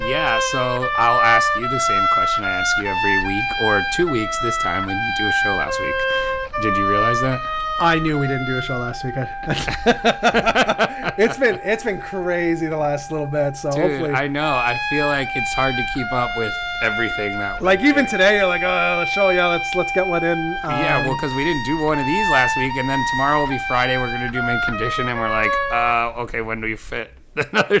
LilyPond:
\new Staff \with { instrumentName = "oboe" } { \time 4/4 \tempo 4 = 74 c''4 d''4 e''4 f''8 a''8 | g''4 e''4 g''4 c''4 | d''4 dis''4 f''4 g''4~ | g''1~ |
g''4.~ g''16 gis''4 g''4 f''16~ | f''4.~ f''16 g''2~ g''16~ | g''4. gis''8 ais''4 a''4 | ais''4 g''4 f''8 dis''8 cis''4 | }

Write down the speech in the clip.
Yeah, so I'll ask you the same question I ask you every week or two weeks this time. We didn't do a show last week. Did you realize that? I knew we didn't do a show last week. It's been it's been crazy the last little bit. So Dude, hopefully, I know. I feel like it's hard to keep up with everything that. we're like even doing. today, you're like, oh, the show, yeah, let's let's get one in. Um, Yeah, well, because we didn't do one of these last week, and then tomorrow will be Friday. We're gonna do main condition, and we're like, uh, okay, when do you fit another